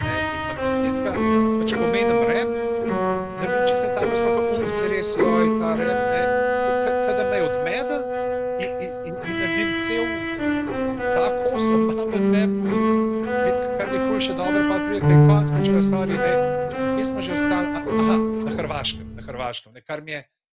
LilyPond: \new Staff \with { instrumentName = "double bass" } { \time 4/4 \tempo 4 = 104 dis'4 c'4 a4 ais4~ | ais4 fis4 b4 ais4 | gis4 a4 b2~ | b1 |
e'2 d'8 c'8 b4 | a4 g4 a4 b4 | c'4 d'4 d4 g4 | b4 c'4 d'4 a4 | }